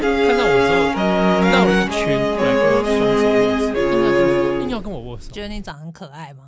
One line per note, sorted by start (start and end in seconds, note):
0.00 2.36 C#4
0.00 0.95 C#4
0.00 0.93 G#4
0.00 0.95 F5
0.93 1.86 F#3
0.93 1.86 A#4
0.93 1.42 D#5
1.42 1.65 F5
1.65 1.88 F#5
1.86 3.73 G#3
1.86 4.70 G#4
1.86 2.37 D#5
2.37 2.60 C4
2.37 2.83 C#5
2.60 2.84 A#3
2.83 3.76 C4
2.83 3.74 D#5
3.74 4.70 C#3
3.74 4.70 F4
3.74 4.68 C#5